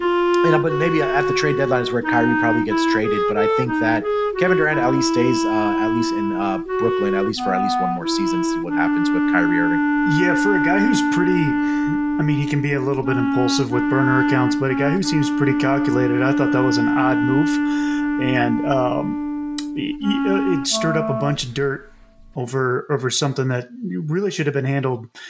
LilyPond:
\new Staff \with { instrumentName = "clarinet" } { \time 4/4 \tempo 4 = 90 f'4 fis'2 dis'4 | e'8 gis'8 a'8 dis'8 gis'8 fis'8 e'4~ | e'2 fis'4 b4 | e'4 d'2.~ |
d'2.~ d'8 cis'8~ | cis'8 d'4. cis'8 d'4.~ | d'1~ | d'2 cis'4 a4 | }